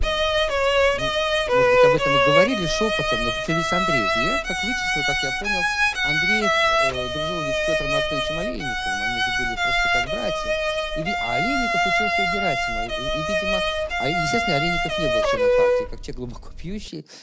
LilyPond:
\new Staff \with { instrumentName = "violin" } { \time 4/4 \tempo 4 = 121 dis''4 cis''4 dis''4 b'4 | cis''4 dis''2 e''4~ | e''4 fis''2 gis''4 | fis''4 e''4 dis''2~ |
dis''4~ dis''16 fis''2 f''8.~ | f''16 dis''2 f''4.~ f''16~ | f''2 dis''2 | f''2 dis''8. cis''16 b'4 | }